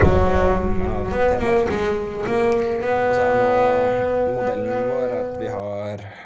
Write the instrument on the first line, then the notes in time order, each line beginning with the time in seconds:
double bass
0.02 F#3
1.11 B3
1.39 A#3
1.69 G#3
2.26 A#3
2.81 B3